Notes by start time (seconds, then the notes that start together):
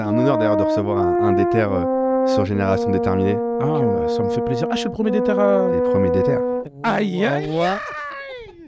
0.00 D#4
0.83 F4
1.64 C4
2.52 A#3
4.99 B3